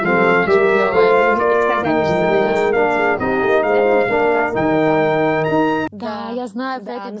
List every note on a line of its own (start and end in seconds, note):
0.00 0.45 F3
0.00 0.47 C4
0.00 0.48 A4
0.00 0.47 F5
0.46 0.91 G3
0.46 0.92 G4
0.46 0.92 A#4
0.46 0.91 E5
0.91 1.37 A3
0.91 1.84 F4
0.91 1.37 C5
0.91 1.36 F5
1.37 1.82 A#3
1.37 2.95 A#4
1.37 1.83 D5
1.82 2.04 D#3
1.82 2.74 D#4
1.82 2.72 G5
2.08 2.28 F3
2.28 2.50 G3
2.51 2.72 G#3
2.72 3.17 A#3
2.72 3.19 D4
2.72 3.17 F5
2.95 3.18 G#4
3.19 3.42 C4
3.19 4.08 D#4
3.19 3.65 G4
3.19 3.62 D#5
3.43 3.63 A#3
3.62 4.08 G#3
3.62 4.09 C5
3.62 4.53 F5
4.08 4.53 A#3
4.08 4.53 D4
4.08 5.87 A#4
4.53 5.45 D#3
4.53 5.87 D#4
4.53 5.44 G5
5.44 5.87 D#4
5.44 5.87 A#5